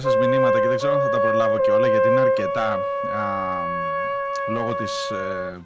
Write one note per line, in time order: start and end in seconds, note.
0.03 0.80 C5
0.80 1.58 C#5
1.58 2.37 C5
2.37 5.53 C#5